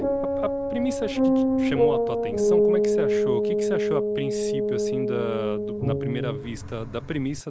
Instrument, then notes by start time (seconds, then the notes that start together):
tuba
0.00 C#4
1.15 C4
1.75 A#3
2.32 G#3
5.82 C#3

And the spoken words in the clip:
a, a, premissa acho que chamou a tua atenção. Como é que você achou? O que, que você achou a princípio, assim, da, do, na primeira vista, da premissa